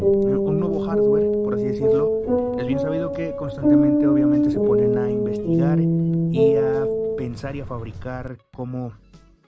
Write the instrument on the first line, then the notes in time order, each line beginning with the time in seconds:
tuba
0.00 G3
0.89 G#3
1.80 A3
2.27 B3
2.70 C#4
3.62 D4
4.55 G#3
5.44 E3
6.34 A3